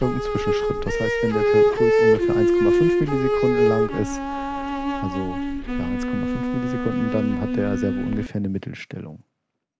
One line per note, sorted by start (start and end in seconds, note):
0.01 0.87 G#4
0.87 1.30 A#4
1.30 1.74 G#4
1.76 2.18 A4
2.18 3.05 F4
3.07 3.89 G#4
3.89 5.63 C#4
5.66 8.26 B3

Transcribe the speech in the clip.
Irgendeinen Zwischenschritt. Das heißt, wenn der Puls ungefähr 1,5 Millisekunden lang ist, also ja 1,5 Millisekunden, dann hat der Servo ungefähr eine Mittelstellung.